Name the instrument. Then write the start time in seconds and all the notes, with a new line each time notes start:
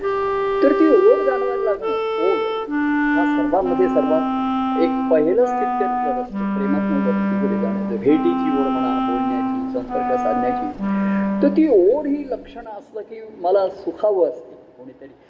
clarinet
0.00 G4
1.80 A4
2.67 D4
3.62 C4
5.38 B3
6.29 G3
8.05 C4
9.85 B3
10.75 G3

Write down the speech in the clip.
तर ती ओढ जाणवायला लागणं ओढ हा सर्वांमध्ये सर्वात एक पहिलं जर असतं प्रेमात्मक भक्तीकडे जाण्याचं भेटीची ओढ म्हणा बोलण्याची संपर्क साधण्याची. तर ती ओढ ही लक्षणं असलं की मला सुखावं असते कोणीतरी.